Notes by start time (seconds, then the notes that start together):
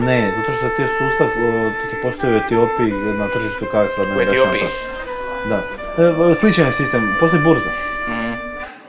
0.00 A4
2.18 G4
2.50 A4
2.89 B4
3.61 C5
5.05 B4
5.77 D5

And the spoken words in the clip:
Ne, zato što ti je sustav, uh, to ti postoji u Etiopiji na tržištu kave sad ne U Etiopiji? Da. E, sličan je sistem, postoji burza. Mhm.